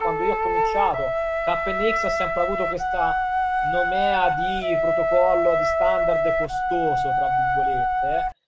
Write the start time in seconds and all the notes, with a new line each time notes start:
0.00 A4
0.92 E5
2.77 F#5
4.62 E5
6.46 F#5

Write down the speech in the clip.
quando io ho cominciato, KNX ha sempre avuto questa nomea di protocollo, di standard costoso, tra virgolette,